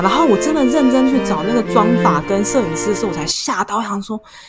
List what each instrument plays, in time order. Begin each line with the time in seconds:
0.00 cello A3, viola F4, violin C5 F5
0.26 violin D#5
0.56 cello A#3, violin A#4 D5
1.11 cello G3, viola A#3, violin D#5
1.36 cello D#3, violin G4 D5
1.63 cello F3, viola F4, violin A4 C5
1.94 viola D#4
2.19 cello A#2, viola D4, violin F4 A#4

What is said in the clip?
然后我真的认真去找那个妆法跟摄影师的时候，我才吓到，我想说